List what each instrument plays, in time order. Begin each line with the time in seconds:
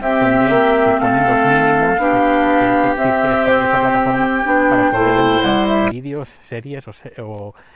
0.00 clarinet C4, bassoon C4, oboe G4, flute E5
0.49 bassoon A#3
0.98 bassoon A3, oboe A4, flute F5
1.97 bassoon B3, clarinet D4, oboe G4
2.96 bassoon C4, clarinet C4, flute E5
3.46 flute C5
3.94 flute G5
4.44 bassoon B3, clarinet D4
4.91 bassoon A3, clarinet E4, oboe C5
5.41 bassoon G3, flute F#5
5.67 flute E5